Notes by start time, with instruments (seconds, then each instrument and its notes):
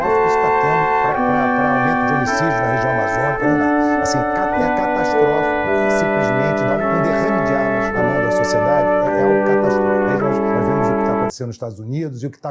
0.00 tuba A3, trombone F#4, trumpet C5, flute A5
1.12 tuba B3, trumpet D5, flute G5
2.26 tuba C#4, trombone E4, trumpet A4
3.40 tuba D4, trombone D4, flute F#5
3.95 tuba C#4
4.51 tuba B3, trumpet B4
5.11 tuba A3
5.65 tuba G3, flute E5
6.79 trombone C#4, trumpet A4
7.95 tuba F#3, trombone D4, flute D5
9.06 tuba G3, trumpet G4, flute B4
9.62 trumpet F#4
10.19 trombone C#4, trumpet E4, flute A4